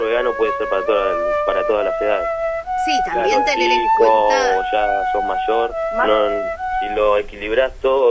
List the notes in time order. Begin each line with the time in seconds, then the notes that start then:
0.00 C#5
0.85 D5
1.75 E5
2.63 F#5
3.08 G#5
3.51 A5
4.38 F#5
5.69 E5
6.56 F#5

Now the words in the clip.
vegano puede ser para todas para todas las edades. Sí, también Claro, tener en cuenta... o ya sos mayor, Más- no, si lo equilibras todo